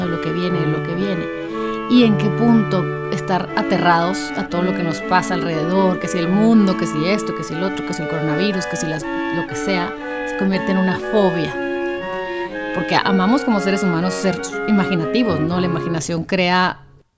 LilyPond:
<<
  \new Staff \with { instrumentName = "trumpet" } { \time 4/4 \tempo 4 = 120 d''2. cis''4 | d''2. e''4 | fis''4 e''2 d''4~ | d''4 cis''2 fis''4~ |
fis''4 gis''4 a''4 fis''4 | gis''4 a''4 gis''2 | ais''4 gis''4 fis''4 f''4 | dis''8 f''16 fis''16 f''4 dis''4 cis''4 | }
  \new Staff \with { instrumentName = "clarinet" } { \time 4/4 a'2 b'4 a'4~ | a'1~ | a'4 b'4 a'8 g'8 fis'4 | b'4 a'2. |
d''2 cis''4 a'4 | b'4 cis''4 d''4 cis''4~ | cis''4 c''4 ais'4 gis'4 | ais'4 gis'4. fis'8 f'4 | }
  \new Staff \with { instrumentName = "viola" } { \time 4/4 fis'2 e'2 | fis'2. e'4 | d'8 cis'8 d'4 cis'4 d'4 | e'2. d'4 |
a'4 b'8 b16 b'16 e'4 d'4~ | d'4 cis'8 fis'4. f'4 | fis'8 f'8 dis'4 cis'2~ | cis'2 c'4 gis4 | }
  \new Staff \with { instrumentName = "double bass" } { \time 4/4 d'4 d4 gis4 a4 | d2. cis'4 | d'4 g4 a4 b8 a8 | gis8 e8 a2 d'4~ |
d'8 cis'8 b4 cis'4 d'4 | b4 a4 b4 cis'4 | fis4 gis4 ais8 c'8 cis'4 | fis4 gis8 fis8 gis8 fis,8 cis4 | }
>>